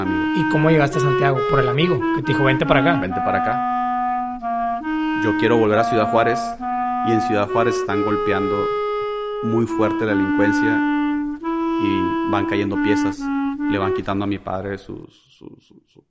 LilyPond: \new Staff \with { instrumentName = "clarinet" } { \time 4/4 \tempo 4 = 137 dis'2 fis'4 gis'4 | fis'8 e'8 dis'4 cis'4 b4~ | b2 ais4 dis'4~ | dis'4 ais2 b4~ |
b4 fis'4 gis'2~ | gis'2 e'4 d'4~ | d'2 e'2~ | e'4 d'4 cis'4 d'8 fis'8 | }